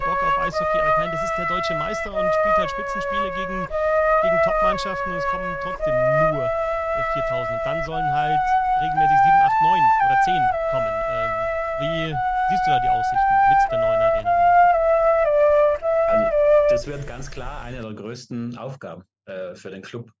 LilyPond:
\new Staff \with { instrumentName = "flute" } { \time 4/4 \tempo 4 = 114 cis''4 dis''4 e''2 | dis''4 cis''2 dis''4 | e''8 dis''8 cis''2 dis''4 | e''2. fis''4~ |
fis''4 g''4 a''4 g''8 fis''8 | e''2. fis''4~ | fis''4 g''4 e''4 f''4 | e''4 d''4 e''4 d''4 | }